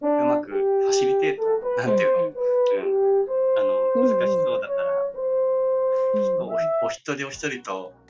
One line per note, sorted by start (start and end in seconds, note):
0.01 0.48 D4
0.50 1.38 G4
1.38 1.61 A4
1.62 1.84 B4
1.84 2.30 C5
2.34 2.80 B4
2.80 3.27 G4
3.27 4.66 C5
4.66 5.13 C#5
5.14 6.48 C5
6.48 6.94 E5